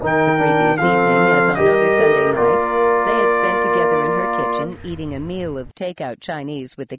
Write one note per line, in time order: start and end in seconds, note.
0.00 0.79 D#3
0.00 0.37 D#4
0.00 0.78 A#4
0.00 0.77 G5
0.37 0.76 D4
0.77 1.57 F3
0.77 1.57 C4
0.77 1.56 A4
0.77 1.55 F5
1.55 1.97 G3
1.55 2.35 G4
1.55 4.69 A#4
1.55 2.32 D#5
1.97 2.36 A3
2.35 4.71 A#3
2.35 4.69 F4
2.35 4.69 D5